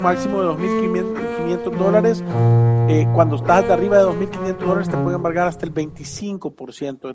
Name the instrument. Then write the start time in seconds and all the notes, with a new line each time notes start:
double bass
0.00 C4
0.58 A3
1.19 A#3
1.73 F3
2.31 A#2
3.48 A#3
4.06 G#3
4.33 F#3
4.64 F3
4.90 C#3